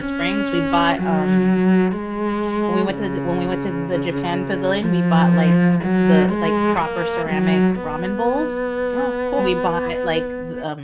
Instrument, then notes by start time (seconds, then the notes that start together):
cello
0.00 C#4
0.99 F#3
1.91 G#3
2.88 C#3
4.83 F3
5.83 F#3
6.29 G#3
6.77 A#3
7.30 F#3
7.75 B3